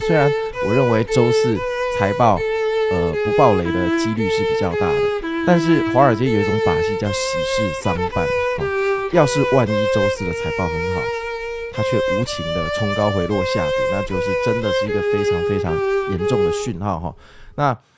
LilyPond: \new Staff \with { instrumentName = "violin" } { \time 4/4 \tempo 4 = 115 a'4 b'4 a'4 b'4~ | b'8 a'4. gis'4 e'4 | a'4 gis'4 e'2 | a'4. c''4. b'16 a'16 b'8~ |
b'8 g'4 b'4 c''4 ais'8~ | ais'2~ ais'8 c''4 d''8~ | d''4. c''4. b'4 | c''8 gis'4. g'4 gis'4 | }